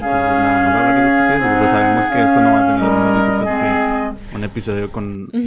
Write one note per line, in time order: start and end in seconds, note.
0.00 0.70 C#3
0.00 1.39 C#4
0.00 2.76 G#4
0.00 1.38 F5
0.70 1.37 C#4
1.37 2.06 C4
1.37 2.08 D#4
1.37 2.09 F#5
2.09 2.78 C#4
2.09 3.45 C#4
2.09 2.77 F5
2.77 3.46 G3
2.77 3.44 A#4
2.77 4.15 D#5
3.44 4.15 G#3
3.44 4.14 C4
3.44 4.13 G#4